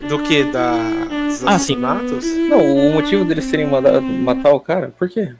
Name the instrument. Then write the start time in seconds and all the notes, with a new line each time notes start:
viola
0.02 D4
0.55 E4
1.09 D4
1.41 C#4
1.67 B3
2.22 E4
2.75 D4
3.35 C4